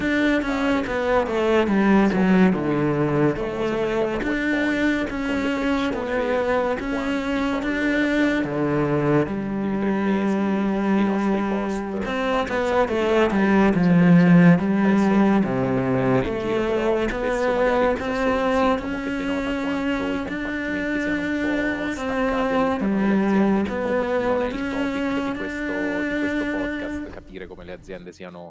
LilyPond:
\new Staff \with { instrumentName = "cello" } { \time 4/4 \tempo 4 = 71 d'8 cis'8 b8 a8 g8 fis8 d4 | a4 d'4 cis'4 b4 | cis'4 d'4 d4 g4~ | g2~ g16 c'8 b8 a8 g16~ |
g16 f4 g4 c4 a8.~ | a16 b4 c'4 cis'4.~ cis'16 | d'2 c'4 g4 | b4 cis'4 d'2 | }